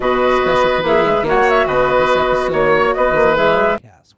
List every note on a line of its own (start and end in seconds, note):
0.00 0.41 B2
0.00 0.83 F#4
0.00 1.26 B4
0.00 0.84 D#5
0.41 0.83 B3
0.83 1.03 A#3
0.83 1.25 G#4
0.83 1.27 E5
1.05 1.23 G#3
1.23 1.65 A#3
1.23 3.34 F#4
1.23 1.66 C#5
1.23 1.49 F#5
1.49 1.67 E5
1.66 2.51 B3
1.66 2.50 B4
1.66 2.51 D#5
2.52 2.94 A#3
2.52 2.94 C#5
2.94 3.15 B3
2.94 3.78 B4
2.94 3.36 D#5
3.15 3.36 A#3
3.34 3.78 G#3
3.34 3.76 G#4
3.34 3.78 E5